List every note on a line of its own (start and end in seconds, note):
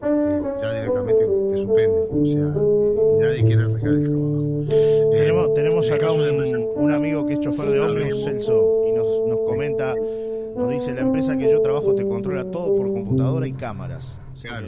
0.02 0.42 D4
0.42 0.85 C#4
0.86 1.06 B3
1.06 1.27 A3
1.27 1.67 G3
1.67 2.09 A3
2.11 2.53 D3
2.54 2.95 G#3
2.95 3.37 A3
3.39 3.81 A2
3.82 4.66 D3
4.68 6.76 A3
6.76 7.60 D4
7.61 8.44 G#3
8.44 10.56 A3
10.56 10.98 B3
10.99 11.41 C4
11.41 11.82 A3
11.82 12.24 G3
12.24 12.64 F#3
12.64 13.07 G3
13.09 13.51 C3